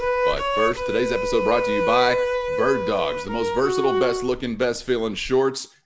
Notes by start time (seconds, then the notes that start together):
0.00 B4
0.38 C#5
0.76 B4
3.26 A#4
3.62 F#4